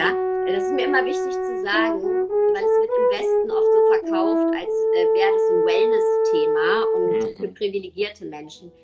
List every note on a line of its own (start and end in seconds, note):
0.00 1.70 F#4
1.73 2.01 E4
2.02 2.29 F#4
2.29 2.58 G#4
2.59 2.88 A4
2.88 3.17 B4
3.18 3.46 G#4
3.49 4.02 A4
4.02 4.60 E4
4.63 7.36 A4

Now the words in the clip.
Ja, das ist mir immer wichtig zu sagen, weil es wird im Westen oft so verkauft, als äh, wäre das ein Wellness-Thema und mhm. für privilegierte Menschen.